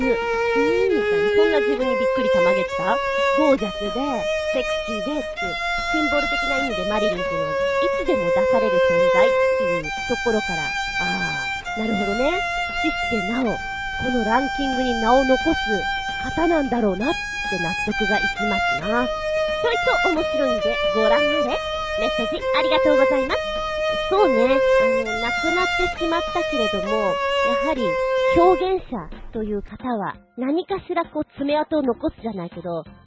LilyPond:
\new Staff \with { instrumentName = "violin" } { \time 4/4 \tempo 4 = 67 ais'4 gis'4 c''4 cis''4 | dis''2 f''4. dis''8 | cis''4 c''2 g''4~ | g''4 f''2 g''4~ |
g''2. gis''4 | g''8 f''8 dis''4 f''8 dis''8 d''4 | dis''4 c''4 dis''4 c''4 | f''4 dis''4 cis''4 c''4 | }